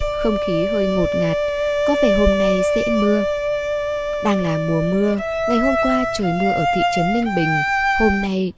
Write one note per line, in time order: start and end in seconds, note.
0.00 5.15 D5
5.18 6.21 E5
6.22 7.25 F5
7.25 8.27 G5